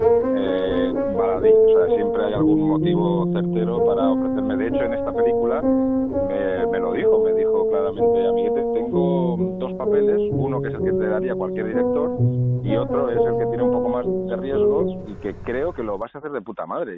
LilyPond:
\new Staff \with { instrumentName = "tuba" } { \time 4/4 \tempo 4 = 128 ais8 c'8 cis'8 c'8 cis'8 ais8 a4 | ais4 dis4 f2 | ais8 c'4. cis'4 ais4 | c'4 cis'4 ais4 a4~ |
a4 ais2 f4 | fis4 gis4 cis4 fis4~ | fis4 b4 b,4 cis'8 b8 | ais4 b4 fis4 gis8 fis8 | }